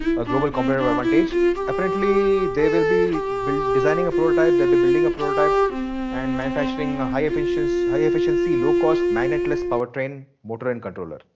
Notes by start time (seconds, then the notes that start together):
0.00 E4
0.26 D4
0.52 C4
0.79 D4
1.03 E4
1.32 F4
1.55 G4
2.58 A4
3.12 G4
4.11 F4
5.20 G4
5.70 C4
7.29 F4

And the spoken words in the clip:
a global competitive advantage. Apparently, they will be build, designing a prototype. They'll be building a prototype and manufacturing a high efficiency, high efficiency, low cost magnetless powertrain motor and controller.